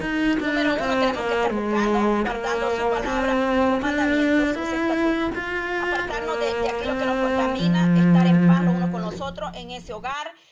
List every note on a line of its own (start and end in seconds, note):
0.00 0.38 D#4
0.40 0.78 D4
0.79 1.14 C4
1.14 1.50 A#3
1.50 2.26 G#3
2.28 3.03 A#3
3.05 3.81 C4
3.81 4.54 D4
4.54 5.30 E4
5.34 6.08 F4
6.08 6.84 A#3
6.84 7.58 C4
7.58 9.10 F3